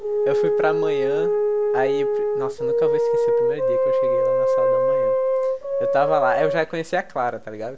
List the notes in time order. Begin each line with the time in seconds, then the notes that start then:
0.00 G#4
2.58 A#4
3.57 C5
5.61 C#5